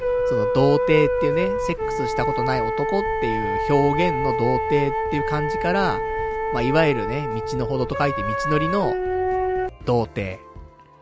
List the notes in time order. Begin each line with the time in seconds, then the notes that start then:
0.00 B4
1.77 A4
7.92 C#5
8.79 F#4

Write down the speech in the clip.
その童貞っていうね、セックスしたことない男っていう表現の童貞っていう感じから、まあ、いわゆるね、道のほどと書いて道のりの童貞。